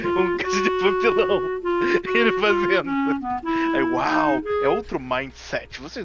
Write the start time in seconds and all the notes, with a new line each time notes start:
0.00 F4
0.41 F#4
1.61 F4
2.03 F#4
2.44 F4
2.82 C#4
3.19 B3
3.42 E4
4.03 D#4
4.42 G#4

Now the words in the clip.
um caixa de papelão. Ele fazendo. sabe? Aí, uau, é outro mindset. Vocês